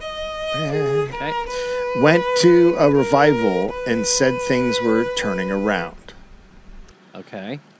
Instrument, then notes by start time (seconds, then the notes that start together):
violin
0.00 D#5
0.71 G#4
1.11 A#4
1.46 B4
2.94 A#4
3.69 B4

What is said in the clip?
Okay. went to a revival and said things were turning around. Okay.